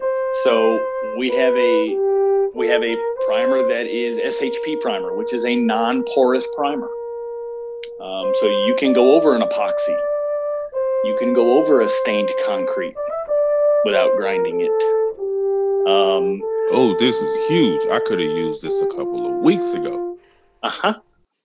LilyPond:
\new Staff \with { instrumentName = "horn" } { \time 4/4 \tempo 4 = 95 c''2 b'4 g'4 | a'8 ais'8 c''4 ais'2~ | ais'1~ | ais'4 c''4 d''2~ |
d''4 c''2.~ | c''8 d''16 e''16 d''4 c''8 ais'8 a'4 | g'2 a'2~ | a'4. g'8 f'2 | }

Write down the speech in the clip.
So we have a we have a primer that is SHP primer, which is a non-porous primer. Um, so you can go over an epoxy, you can go over a stained concrete without grinding it. Um, oh, this is huge! I could have used this a couple of weeks ago. Uh huh.